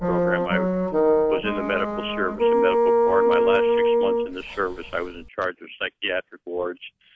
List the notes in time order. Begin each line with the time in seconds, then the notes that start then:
0.00 F3
0.49 F#3
0.91 D#3
1.43 G#3
2.38 A#3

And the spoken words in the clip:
program, I was in the medical service and medical corps. In my last six months in the service, I was in charge of psychiatric wards.